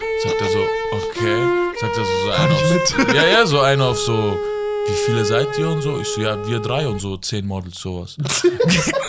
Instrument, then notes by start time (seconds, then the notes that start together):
violin
0.00 A4
1.15 F4
1.74 A#4
2.31 C5
2.91 A#4
3.52 G#4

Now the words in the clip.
Sagt er so, okay. Sagt er so, so einer ich auf, mit? Ja, ja, so einer auf so, wie viele seid ihr und so? Ich so, ja, wir drei und so, zehn Models, sowas.